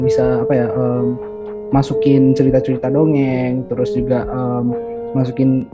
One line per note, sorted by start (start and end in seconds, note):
0.00 0.93 A3
0.93 1.87 G#3
1.88 2.82 A3
2.82 3.29 G#3
3.29 3.73 F#3
3.73 4.67 G#3
4.67 5.60 A#3